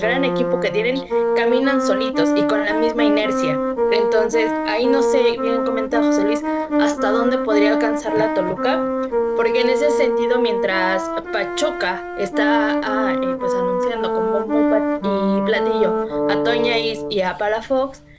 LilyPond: \new Staff \with { instrumentName = "bassoon" } { \time 4/4 \tempo 4 = 112 f2 ais4 c'4 | d'4 dis'8 d'8 c'4 ais4 | dis'4 ais4 c'4 d'4 | dis'8 d'8 c'4 d'4 dis'4 |
c'4 ais2. | e'4 f'2 d'4 | c'4 b4 a4 d'4 | g4 a4 d2 | }